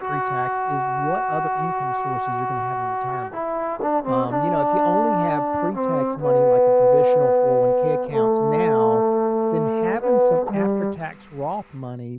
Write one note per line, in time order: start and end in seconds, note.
0.00 3.32 F#4
3.32 3.80 E4
3.81 4.03 D4
4.03 4.27 C4
4.30 5.73 D4
5.73 6.19 C4
6.19 8.09 B3
8.09 9.98 A3
9.98 10.46 B3
10.49 10.97 G3